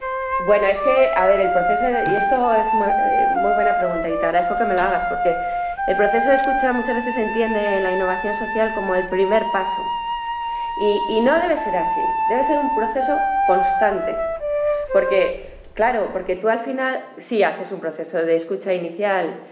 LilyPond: \new Staff \with { instrumentName = "flute" } { \time 4/4 \tempo 4 = 125 c''4. d''8 e''4 f''4 | g''4 a''4 g''4 f''4 | e''8 d''8 f''2. | g''2 a''2~ |
a''2. ais''4~ | ais''1 | a''2. g''4~ | g''4 e''4 d''4 c''4 | }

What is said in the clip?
Bueno, es que, a ver, el proceso, y esto es muy, eh, buena pregunta y te agradezco que me lo hagas, porque el proceso de escucha muchas veces se entiende en la innovación social como el primer paso. Y, y no debe ser así, debe ser un proceso constante. Porque, claro, porque tú al final sí haces un proceso de escucha inicial